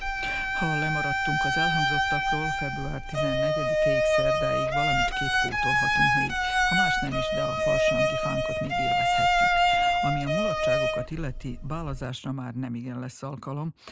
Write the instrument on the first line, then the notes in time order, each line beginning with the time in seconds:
violin
0.00 G5
3.14 D#5
4.71 F5
5.11 F#5
5.52 G#5
6.29 F#5
7.11 D#5
8.68 F5
10.26 D#5